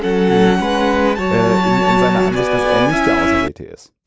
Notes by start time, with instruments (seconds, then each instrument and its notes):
0.00 cello F#3, viola C#4, violin A4 F#5
0.59 cello G#3, violin B4
1.15 cello F#3, viola F#4, violin C#5 A5
2.31 cello B3, violin D5 G#5
2.89 cello C#4, viola E4, violin E5